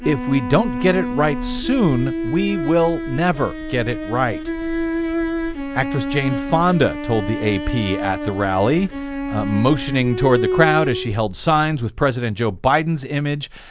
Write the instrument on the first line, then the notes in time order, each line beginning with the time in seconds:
viola
0.00 B3
1.63 E4
3.34 D#4
4.44 E4
5.54 C#4
6.66 D4
8.90 C#4
9.99 F#4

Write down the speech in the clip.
If we don't get it right soon, we will never get it right. Actress Jane Fonda told the AP at the rally, uh, motioning toward the crowd as she held signs with President Joe Biden's image